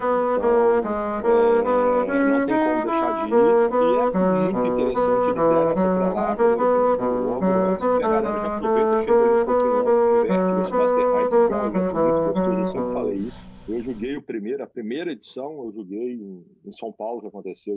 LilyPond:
\new Staff \with { instrumentName = "bassoon" } { \time 4/4 \tempo 4 = 146 b4 ais4 gis4 ais4 | b4 cis'4 dis'4 e'4 | ais4 b4 fis4 b,4 | b4 e4 fis4 gis8 ais8 |
b4 b,4 fis4 b8 a8 | gis4 a4 ais4 b4 | ais4 fis4 b4. ais8 | gis8 fis8 e4 fis4 b,4 | }